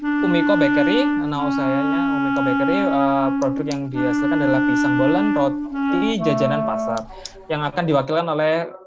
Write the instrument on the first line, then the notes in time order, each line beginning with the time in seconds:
clarinet
0.00 D4
1.34 C#4
3.91 D4
5.70 C#4
6.15 A3